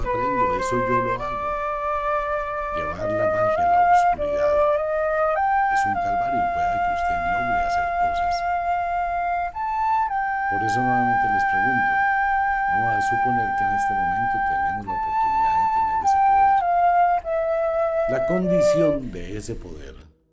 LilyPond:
\new Staff \with { instrumentName = "flute" } { \time 4/4 \tempo 4 = 101 b'4 c''4 d''2~ | d''4 dis''4 f''4 d''4 | dis''4 g''4 f''2~ | f''1 |
a''4 g''2.~ | g''1~ | g''4 a''2 g''4 | f''4 e''2 d''4 | }